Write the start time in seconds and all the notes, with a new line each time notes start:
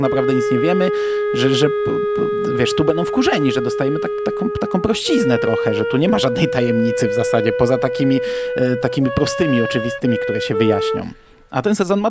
0.00 G#4
5.04 A#4
6.01 B4
9.00 C#5
10.02 B4
10.51 A4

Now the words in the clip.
naprawdę nic nie wiemy, że, że wiesz, tu będą wkurzeni, że dostajemy tak, taką, taką prościznę trochę, że tu nie ma żadnej tajemnicy w zasadzie, poza takimi, takimi prostymi, oczywistymi, które się wyjaśnią. A ten sezon ma